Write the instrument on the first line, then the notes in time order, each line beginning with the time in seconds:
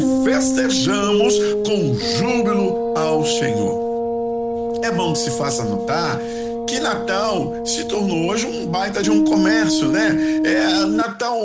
tuba
0.00 C4
0.99 G#3
2.00 A#3
9.01 D#4